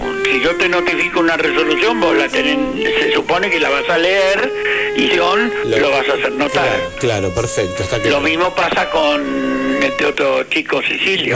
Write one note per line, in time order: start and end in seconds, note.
0.02 0.47 G4
0.47 1.12 F4
1.12 1.36 E4
1.42 1.85 F4
1.85 2.31 E4
2.31 2.76 C4
2.76 3.22 A4
3.25 4.15 A#4
4.15 6.45 G#4
6.45 6.89 C5
6.89 8.74 C#5
8.77 9.23 D5
9.23 10.15 C#5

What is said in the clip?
si yo te notifico una resolución, vos la tenés, se supone que la vas a leer y son, lo, vas a hacer notar. Claro, perfecto. Está Lo mismo pasa con este otro chico Sicilia.